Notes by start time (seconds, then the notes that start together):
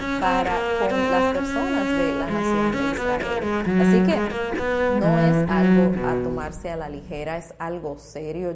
0.00 C#4
0.22 C4
0.47 A#3
0.90 C4
1.35 C#4
2.29 G#3
2.73 C#4
2.97 B3
3.21 A#3
3.42 G#3
3.65 F#3
4.13 G#3
4.30 A#3
4.58 B3
5.02 E3
5.49 F#3
5.95 B2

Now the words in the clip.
para con las personas de la nación de Israel. Así que no es algo a tomarse a la ligera, es algo serio.